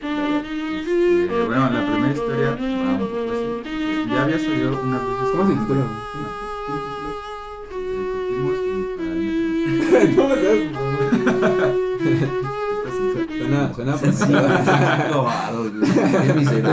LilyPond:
\new Staff \with { instrumentName = "viola" } { \time 4/4 \tempo 4 = 140 d'4 dis'4 f'4 ais8 c'8 | d'4 ais4 c'4 ais4~ | ais8 dis'4 d'8 dis'4 g'4~ | g'4 gis'2.~ |
gis'2 fis'2~ | fis'4 e'2. | dis'4 gis'4 fis'2 | e'8 fis'8 gis'4 fis'8. e'16 dis'4 | }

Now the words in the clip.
Dale, dale. Este, bueno, la primera historia va un poco así. Dice, ya había salido unas veces ¿Cómo con se titula, güey. güey? ¿Tiene Ah, título? ¿Tiene título eso? Sí. Eh, cogimos y ni para el metro me pagó. ¿Cómo es eso, mamón? Cuesta 5 pesos. Suena, suena prometedor.